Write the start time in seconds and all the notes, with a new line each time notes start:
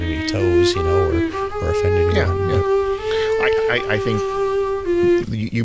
0.00 D#4
0.39 F4
0.74 G4
1.11 E4
1.32 G4
1.50 G#4
2.26 G4
2.98 A4
3.76 G4
4.85 F4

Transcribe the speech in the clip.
any toes, you know, or or offend anyone. Yeah, yeah. But I, I, I think you